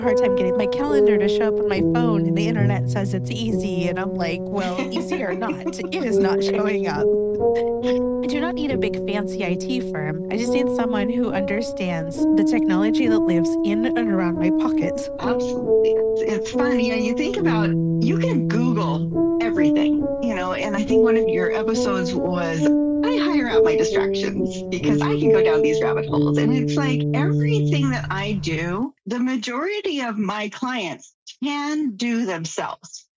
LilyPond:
\new Staff \with { instrumentName = "tuba" } { \time 4/4 \tempo 4 = 69 b4 gis4 e4 b,4 | fis2. g4 | gis8 ais8 b4 fis2 | b4 cis'4 dis'4 e'4~ |
e'8 dis'8 cis'8 b8 a4 b4 | e2 e'8 d'8 cis'4 | a4 b8 cis'8 d'4 a8 g8 | fis8 d8 a4 d2 | }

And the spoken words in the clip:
hard time getting my calendar to show up on my phone, and the internet says it's easy. And I'm like, well, easy or not, it is not showing up. I do not need a big fancy IT firm. I just need someone who understands the technology that lives in and around my pocket. Absolutely. It's, it's fun. Yeah, you think about you can Google everything, you know, and I think one of your episodes was I hire out my distractions because I can go down these rabbit holes. And it's like everything that I do, the majority of my clients can do themselves.